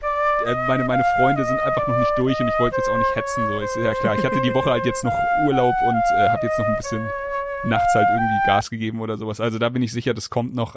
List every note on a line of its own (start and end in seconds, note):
0.02 0.44 D5
0.44 0.89 D#5
0.91 1.35 F5
1.35 1.77 D#5
1.77 2.22 D5
2.26 2.70 D#5
2.71 3.14 C5
3.14 3.59 C#5
3.60 5.04 C5
5.04 5.49 F5
5.49 5.93 F#5
5.93 6.35 F5
6.35 6.80 D#5
6.83 7.72 C#5
7.73 8.17 F5
8.17 8.61 G5